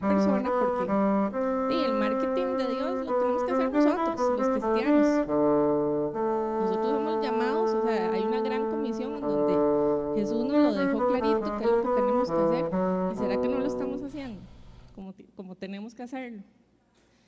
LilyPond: \new Staff \with { instrumentName = "bassoon" } { \time 4/4 \tempo 4 = 137 g4 b4 g4 c'4~ | c'2. b4 | c'8 d'8 e'8 b8 c'8 a8 d'4 | d2 a2~ |
a1~ | a4 d2. | d'8 cis'8 b8 a8 gis8 ais8 b4 | e4 fis4 b,2 | }